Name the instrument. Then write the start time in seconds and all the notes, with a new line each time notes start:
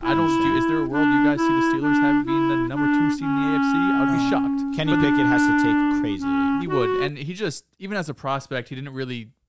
clarinet
0.02 E4
0.90 D4
1.35 E4
1.80 D4
2.24 E4
2.72 D4
3.17 C#4
4.83 D4
6.18 C#4
6.66 F#4